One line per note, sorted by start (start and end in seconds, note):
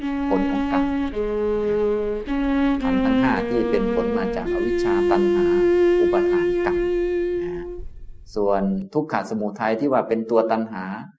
0.00 1.11 C#4
1.12 2.23 G#3
2.27 2.80 C#4
2.80 3.34 C4
3.34 4.45 A#3
4.45 7.79 F4